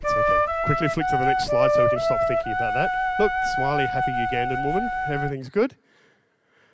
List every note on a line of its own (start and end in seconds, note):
0.03 0.47 D5
0.47 0.95 E5
0.97 1.46 F#5
1.47 1.95 D5
1.95 2.42 E5
2.42 5.33 F#5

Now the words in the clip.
It's okay. Quickly flick to the next slide so we can stop thinking about that. Look, smiley, happy Ugandan woman. Everything's good.